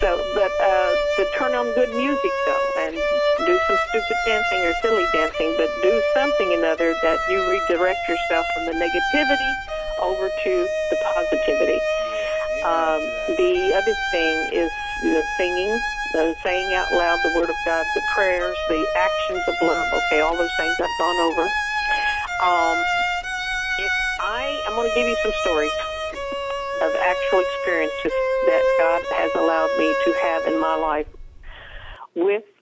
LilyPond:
\new Staff \with { instrumentName = "violin" } { \time 4/4 \tempo 4 = 62 d''2 cis''4 d''8 e''8 | f''4 e''8 d''4. e''4 | f''4 g''4 dis''2~ | dis''2 g''4 gis''4~ |
gis''4 g''4 gis''4 dis''4 | f''4 fis''8 ais''8 gis''4 f''4 | fis''4 dis''2 cis''4~ | cis''4 c''4 cis''2 | }